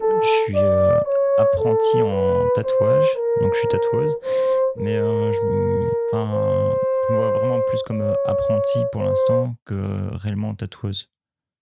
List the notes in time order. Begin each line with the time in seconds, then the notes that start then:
0.00 A4
0.53 D5
1.05 C#5
1.57 A4
2.09 B4
2.62 C5
3.14 A#4
4.22 C5
4.76 A#4
6.29 C5
7.89 C#5
8.96 C5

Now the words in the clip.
je suis euh, apprenti en tatouage, donc je suis tatoueuse, mais euh, je, enfin, je me vois vraiment plus comme apprenti pour l'instant que réellement tatoueuse.